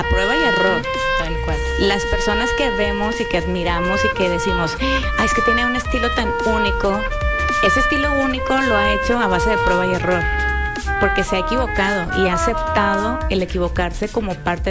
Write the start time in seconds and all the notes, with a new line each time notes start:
0.02 A#4
0.83 C5
1.24 A#4
3.75 C5
4.14 A#4
4.79 C5
5.01 D5
5.84 D#5
6.23 A#4
6.89 C5
7.09 D5
8.36 C5
9.18 A#4
9.99 G#4
10.85 G4
11.25 D#4
11.65 G#4
12.07 F#4
12.30 E4
12.50 D#4